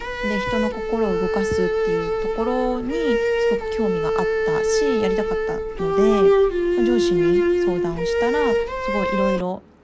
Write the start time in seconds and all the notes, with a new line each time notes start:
0.00 B4
0.71 A4
2.89 A#4
3.60 A4
5.78 G4
6.50 F4
7.96 A#4
8.67 C5